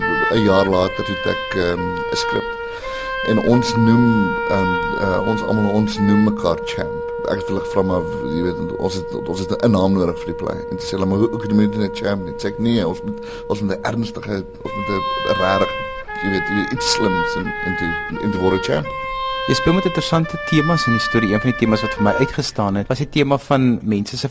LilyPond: \new Staff \with { instrumentName = "oboe" } { \time 4/4 \tempo 4 = 86 a'8 ais'8 c''4. ais'4. | c''4 ais'2.~ | ais'8 a'8 ais'2.~ | ais'1~ |
ais'1~ | ais'4 c''2 gis'4 | ais'4 gis'4 ais'4 c''4~ | c''4 d''2 c''8 ais'8 | }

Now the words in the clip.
'n jaar later het ek um, 'n um, skrip en ons noem um, uh, ons almal ons noem mekaar champ. Ek het hulle gevra maar jy weet ons het ons het 'n naam nodig vir die play. En toe sê hulle maar hoe kan jy met 'n champ nie? Sê ek nee, ons moet ons moet 'n ernstige ons moet 'n regtig jy weet jy weet iets slims en en toe in die word 'n champ. Jy speel met interessante temas in die storie. Een van die temas wat vir my uitgestaan het, was die tema van mense se